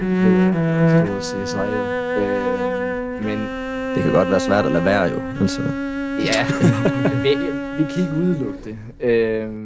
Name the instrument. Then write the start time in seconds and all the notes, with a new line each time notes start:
cello
0.00 F#3
0.53 E3
1.07 B3
3.22 C4
5.35 C#4